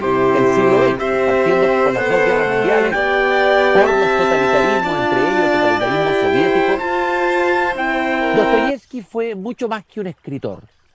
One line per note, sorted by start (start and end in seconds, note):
0.00 0.99 C3
0.00 0.97 E4
0.00 0.97 G4
0.00 0.98 C5
0.97 1.95 C4
0.97 1.93 G4
0.97 2.93 C5
0.97 1.95 E5
1.94 2.43 B3
1.94 2.91 A4
1.94 2.91 F#5
2.43 2.92 A3
2.91 3.90 B3
2.91 4.84 G4
2.91 3.84 D5
2.91 3.86 G5
3.84 4.83 C4
3.84 4.81 E5
3.84 5.80 A5
4.83 5.80 D4
4.83 5.81 F4
4.83 6.28 D5
5.80 6.79 E4
5.80 6.79 G4
5.80 6.77 G5
6.33 8.20 C5
6.78 7.74 F4
6.78 7.75 F4
6.78 7.75 A5
7.74 8.71 C4
7.74 8.71 E4
7.74 8.71 G5
8.20 8.68 A#4